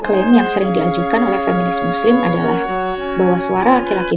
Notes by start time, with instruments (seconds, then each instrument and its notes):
0.00 bassoon G#3, clarinet D#4, oboe C5, flute G#5
0.30 clarinet G#4, flute F#5
0.59 bassoon C#4, oboe C#5, flute F5
2.08 bassoon B3
2.37 bassoon A#3, clarinet C#4, flute F#5
2.64 bassoon F#3, clarinet F#4
2.97 bassoon C#4, flute G#5
3.55 bassoon C#3, clarinet F4
3.84 oboe B4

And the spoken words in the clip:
klaim yang sering diajukan oleh feminis muslim adalah bahwa suara laki-laki